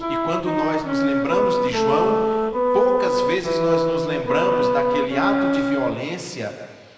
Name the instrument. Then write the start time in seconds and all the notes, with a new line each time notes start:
bassoon
0.00 E4
0.44 D#4
0.84 C#4
1.27 B3
1.72 A3
2.52 B3
3.42 E3
4.24 B3
5.07 C#4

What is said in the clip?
E quando nós nos lembramos de João, poucas vezes nós nos lembramos daquele ato de violência